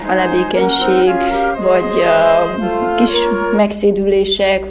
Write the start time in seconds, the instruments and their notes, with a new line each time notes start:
0.00 bassoon G#3, clarinet D#4, oboe C5, flute G#5
0.52 bassoon A#3, clarinet C#4, oboe A#4, flute F#5
0.79 bassoon C4, clarinet D#4
1.04 bassoon C#4, clarinet F4, oboe G#4, flute F5
1.28 clarinet G4, oboe A#4
1.53 bassoon G#3, clarinet G#4, oboe C5, flute D#5
2.58 bassoon A3, clarinet F4, flute F5
3.07 bassoon A#3, oboe A#4, flute C#5